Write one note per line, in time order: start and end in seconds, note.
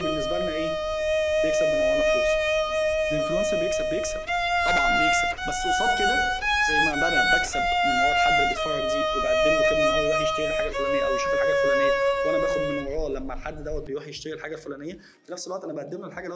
0.00 4.26 D#5
4.26 5.33 F5
5.37 6.40 F#5
6.40 6.93 G#5
6.93 7.46 F#5
7.52 8.55 F5
8.55 10.69 D#5
10.72 12.87 C#5